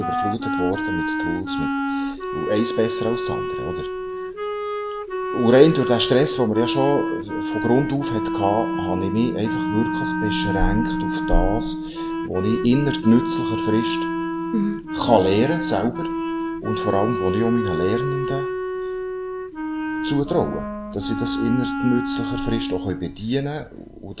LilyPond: \new Staff \with { instrumentName = "clarinet" } { \time 4/4 \tempo 4 = 83 b8 cis'8 dis'4 cis'4 fis'4~ | fis'2 gis'4 fis'4~ | fis'4 e'4 dis'4 e'4~ | e'4 dis'2.~ |
dis'8 e'8 fis'8 dis'8 e'2~ | e'8 dis'16 cis'16 dis'4 e'4 fis'4~ | fis'2. dis'4 | gis4 cis'2. | }